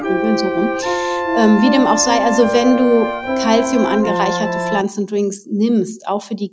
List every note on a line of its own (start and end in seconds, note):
0.00 0.82 E4
0.00 0.80 G4
0.00 1.63 C5
0.00 0.82 G5
0.82 3.23 F4
0.82 1.24 F4
0.82 2.42 A5
1.24 1.61 E4
1.61 2.01 D4
1.61 3.23 D5
2.04 2.44 C4
2.42 3.25 A#3
2.42 4.02 G5
3.23 4.04 C4
3.23 4.02 E4
3.23 4.81 C5
4.02 4.81 F3
4.02 4.42 F4
4.02 4.81 A5
4.43 4.81 E4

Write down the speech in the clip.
Grübeln so rum. Ähm, wie dem auch sei, also wenn du Calcium angereicherte Pflanzendrinks nimmst, auch für die